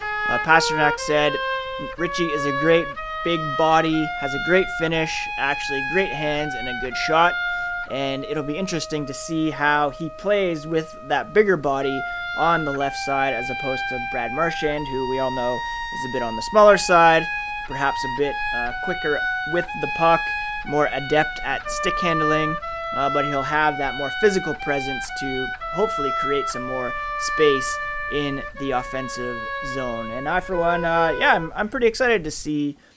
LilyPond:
\new Staff \with { instrumentName = "oboe" } { \time 4/4 \tempo 4 = 61 gis'8 ais'8 c''4 cis''4 dis''4 | f''4 gis''4. fis''8 f''4 | dis''1 | f''4 g''2 ais''4~ |
ais''4 gis''4 ais''8 gis''8 fis''4 | gis''4 fis''4 d''4 e''4 | fis''4 g''8 fis''8 e''4 d''4~ | d''4 cis''2 b'4 | }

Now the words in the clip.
Uh, Pastrnak said Ritchie is a great big body, has a great finish, actually great hands, and a good shot. And it'll be interesting to see how he plays with that bigger body on the left side as opposed to Brad Marchand, who we all know is a bit on the smaller side, perhaps a bit uh, quicker with the puck more adept at stick handling. uh, but he'll have that more physical presence to hopefully create some more space in the offensive zone. And I, for one, uh, yeah, I'm, I'm pretty excited to see